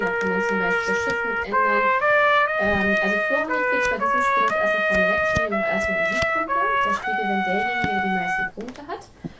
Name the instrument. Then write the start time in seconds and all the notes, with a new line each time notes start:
trumpet
0.00 A#4
1.51 C5
2.00 D5
2.47 D#5
3.48 B4
3.99 C#5
4.49 D#5
5.50 E5
6.47 C#5
7.02 F#5